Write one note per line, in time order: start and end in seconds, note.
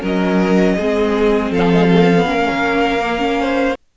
0.00 0.77 F#3
0.00 0.78 C#4
0.00 0.75 A#4
0.00 1.53 D#5
0.76 1.50 G#3
0.76 2.25 C4
0.76 1.51 G#4
1.50 2.25 F3
1.50 2.26 A4
1.50 3.75 F5
2.25 3.75 A#3
2.25 2.99 C#4
2.25 3.40 A#4
2.99 3.18 A#3
3.18 3.74 C#4
3.40 3.75 C5